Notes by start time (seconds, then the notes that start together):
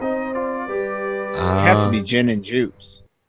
0.00 C4 D#4 C5 D#5
0.34 F4 D5
0.66 G3 G4 B4